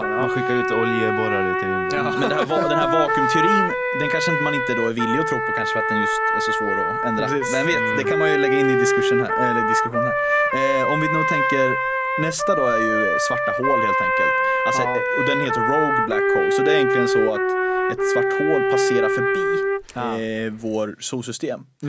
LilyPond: \new Staff \with { instrumentName = "trumpet" } { \time 4/4 \tempo 4 = 97 fis'1 | e'4 a'4 b'2 | a'1 | b'4 g'2 a'4 |
d''4 c''2. | d''2 c''2 | b'4 a'4 g'2 | fis'4 g'2. | }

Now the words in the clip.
från. Man skickar ut oljeborrar ut i rymden. Ja. Men det här, den här vakuumteorin, den kanske inte man inte då är villig att tro på kanske för att den just är så svår att ändra. Precis. Vem vet, det kan man ju lägga in i diskussion här. Eller diskussion här. Eh, om vi nog tänker Nästa då är ju svarta hål helt enkelt. Alltså, Ja. eh, Och den heter Rogue Black Hole. Så det är egentligen så att ett svart hål passerar förbi Ja. eh, vår solsystem.